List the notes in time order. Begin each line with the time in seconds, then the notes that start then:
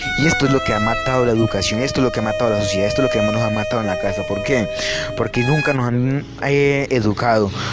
0.00 F#5
0.44 E5
1.35 D#5
5.33 G#5